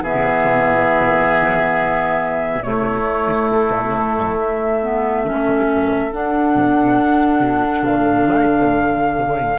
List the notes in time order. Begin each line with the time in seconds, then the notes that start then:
0.00 E3 B3 G#4 E5
2.62 A3 E4 C#5
3.51 A4
4.38 E5
4.82 B3
5.24 C#4 A4
6.11 D4 F#5
7.84 D3 F5